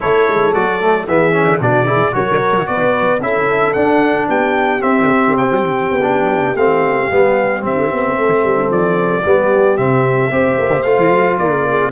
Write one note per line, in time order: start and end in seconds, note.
0.00 0.28 A3
0.00 0.53 E4
0.00 1.07 A4
0.00 0.53 C#5
0.28 0.54 G#3
0.53 1.07 F#3
0.53 0.80 F#4
0.53 1.07 D5
0.80 1.07 A3
1.07 1.60 E3
1.07 1.31 B3
1.07 1.60 G#4
1.07 1.61 E5
1.31 1.58 C#4
1.60 2.14 B2
1.60 1.86 D4
1.60 1.86 F#4
1.60 2.14 D5
1.86 2.12 E4
1.86 2.13 G#4
2.12 2.67 F#3
2.12 3.19 F#4
2.12 2.69 A#4
2.12 2.67 C#5
2.67 3.20 B3
2.67 3.23 B4
2.67 3.20 D5
3.20 3.74 C#4
3.20 3.75 E4
3.20 4.28 A4
3.20 3.73 E5
3.73 4.80 D4
3.73 4.28 D4
3.73 4.27 F#5
4.28 4.81 B3
4.28 8.17 G4
4.28 4.82 G5
4.80 6.00 C4
4.80 5.90 C4
4.80 5.35 E5
5.37 6.56 G5
5.90 6.55 B3
6.02 6.56 D4
6.55 7.08 A3
6.55 7.10 C4
6.55 7.63 F5
7.10 7.64 G3
7.10 7.60 B3
7.60 9.21 C4
7.60 7.91 C4
7.60 8.71 E5
7.91 8.17 B3
8.17 8.43 A3
8.17 9.25 A4
8.43 8.70 G3
8.70 9.23 F3
8.70 9.77 D5
9.25 9.78 G3
9.25 9.77 B3
9.25 10.32 G4
9.77 10.30 C3
9.77 10.31 C4
9.77 10.83 E5
10.30 10.57 C4
10.30 10.84 G4
10.30 11.39 C5
10.58 10.83 A#3
10.83 11.37 A3
10.83 11.89 F4
10.83 11.36 F5
11.38 11.89 A#3
11.38 11.69 A#4
11.38 11.89 D5
11.69 11.89 G#4